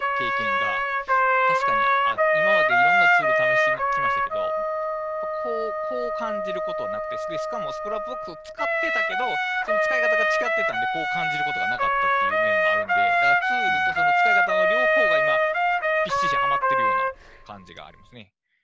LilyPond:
\new Staff \with { instrumentName = "trumpet" } { \time 4/4 \tempo 4 = 112 cis''2 c''4 cis''4 | dis''4 f''4 dis''4 cis''4 | dis''1~ | dis''1 |
e''4 fis''4 dis''4. e''8 | fis''2 cis''4 dis''4 | f''4 fis''4 f''4 dis''4~ | dis''4 f''8 dis''8 cis''4 c''4 | }